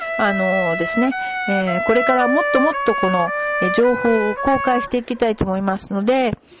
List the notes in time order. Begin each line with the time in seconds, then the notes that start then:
0.00 E5
1.11 F#5
1.66 E5
2.19 D5
2.72 C#5
3.27 D5
3.83 B4
4.36 C#5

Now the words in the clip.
あのですね、えー、これからもっともっとこの、え情報を公開していきたいと思いますので、